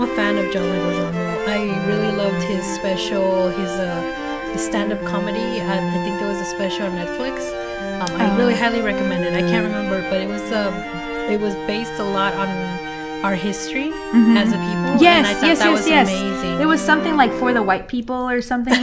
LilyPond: <<
  \new Staff \with { instrumentName = "violin" } { \time 4/4 \tempo 4 = 108 c''4 d''4 e''8 f''8 g''4 | a''2 g''2~ | g''4 a''2.~ | a''4. g''2 f''8 |
g''8 gis''4 g''4 f''4.~ | f''8 g''2.~ g''8~ | g''4 ais''4 a''4 g''4 | f''4 e''4 d''4 c''4 | }
  \new Staff \with { instrumentName = "violin" } { \time 4/4 g'2 c''2~ | c''2 d''4 c''4~ | c''1~ | c''8 d''2 c''4.~ |
c''2.~ c''8 ais'8~ | ais'1~ | ais'4 g'4 f'4 g'4~ | g'2~ g'8 f'8 e'4 | }
  \new Staff \with { instrumentName = "viola" } { \time 4/4 e'4 d'4 a'4 g'4~ | g'8 f'16 e'16 f'2 e'8 d'8 | e'4 f'2.~ | f'2~ f'8 e'8 d'8 c'8~ |
c'8 f'4 dis'2 d'8~ | d'8 dis'2.~ dis'8~ | dis'2. d'4~ | d'4 c'4 b4 g4 | }
  \new Staff \with { instrumentName = "cello" } { \time 4/4 c'4 b4 a4 e4 | f8 g8 a4 ais4 c'8 ais8 | a8 g8 f8 g8 f4 f'4 | e'8 d'8 c'8 ais8 g8 c'8 ais8 a8 |
g8 f4 c'8 ais8 gis4 ais8~ | ais8 dis2.~ dis8 | dis'2 f4 b4~ | b4 c'4 g4 c4 | }
>>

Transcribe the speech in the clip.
a fan of John Leguizamo. I really loved his special, his uh, stand-up comedy. I, I think there was a special on Netflix. Um, I really highly recommend it. I can't remember, but it was uh, it was based a lot on our history as a people. Yes, and I thought yes, that yes, was yes. amazing. It was something like for the white people or something